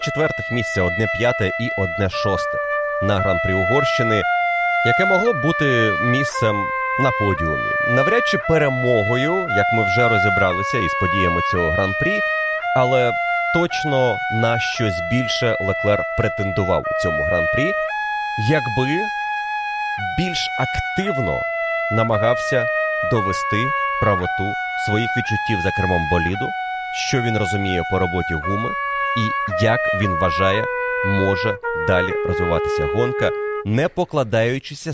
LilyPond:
\new Staff \with { instrumentName = "trumpet" } { \time 4/4 \tempo 4 = 57 e''2 d''4 e''4 | f''4 d''4 c''4 d''4 | e''4 f''4 cis''4 dis''4 | f''4 fis''4 e''2 |
dis''4 gis''2 fis''4 | e''4 dis''4 cis''4 fis''4 | gis''4 fis''2 cis''4 | dis''8 cis''8 b'4 ais'8 gis'4. | }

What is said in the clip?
четвертих місця, одне п'яте і одне шосте на гран-прі Угорщини, яке могло б бути місцем на подіумі. Навряд чи перемогою, як ми вже розібралися із подіями цього гран-прі, але точно на щось більше Леклер претендував у цьому гран-прі, якби більш активно намагався довести правоту своїх відчуттів за кермом боліду, що він розуміє по роботі гуми, і як він вважає, може далі розвиватися гонка, не покладаючися